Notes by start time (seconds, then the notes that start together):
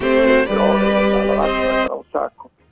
0.00 A3 C4 G4 C5
0.24 F#4
0.45 G3 G4 B4 D5
1.41 C4 C5 D#5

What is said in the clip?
eh, però eh, alla Lazio mancherà un sacco